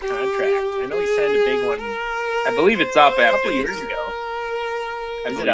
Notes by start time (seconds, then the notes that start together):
0.01 G4
0.90 G#4
1.78 A#4
2.74 C5
3.67 A#4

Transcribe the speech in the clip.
contract? I know he signed a big one I believe it's up a after couple years year. ago. I Is it believe